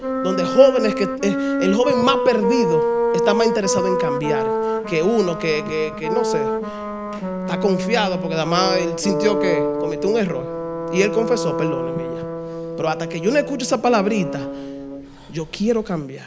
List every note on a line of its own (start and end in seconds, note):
0.00 1.18 C4
1.18 1.78 C#4
1.81 2.39 B3
2.39 3.59 A#3
3.61 4.21 B3
4.22 4.82 A3
4.83 6.02 G#3
6.02 6.60 A3
6.60 7.20 G#3
7.20 8.40 F#3
8.41 9.01 E3
9.01 10.21 D3
10.24 13.80 E3
13.80 15.00 C#3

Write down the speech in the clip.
donde jóvenes que eh, el joven más perdido está más interesado en cambiar que uno que, que no sé, está confiado porque además él sintió que cometió un error y él confesó, perdóneme ya. Pero hasta que yo no escucho esa palabrita, yo quiero cambiar.